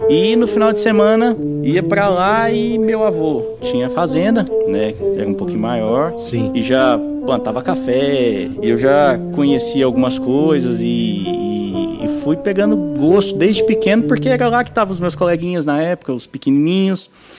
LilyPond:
\new Staff \with { instrumentName = "tuba" } { \time 4/4 \tempo 4 = 133 a4 gis4 a4 d4 | e8 fis8 gis4 a2 | b4 c'4 a4 g4 | f4 ais4 c'4 d'4 |
b4 c'2 gis8 g8 | f4 ais4 c'4 f4~ | f4 f'4 e'8 d'8 cis'4 | d'4 g4 a4 d4 | }